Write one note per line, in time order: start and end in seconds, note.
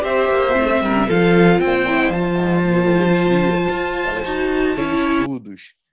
0.00 0.29 C4
0.00 0.51 G4
0.00 0.82 C5
0.00 1.09 E5
0.29 0.55 A#3
0.51 0.81 A3
0.51 1.03 C4
0.81 1.07 G3
0.81 1.07 A#4
1.07 1.59 F3
1.07 1.88 F4
1.07 1.60 A4
1.07 1.60 F5
1.59 2.09 C4
1.59 4.76 C5
1.59 2.11 G5
1.88 2.13 E4
2.09 3.67 F3
2.09 4.24 F4
2.09 5.26 A5
3.69 4.21 F4
4.24 4.76 D#4
4.24 4.76 F#4
4.76 5.26 C#4
4.76 5.26 E4
4.76 5.26 C#5